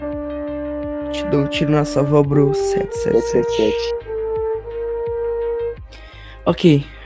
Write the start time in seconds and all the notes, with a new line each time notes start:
0.00 D4
2.31 G4
2.88 A#4
4.05 A4
4.63 A#4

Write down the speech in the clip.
Te dou um tiro na salva, bro. 777. 777. Ok,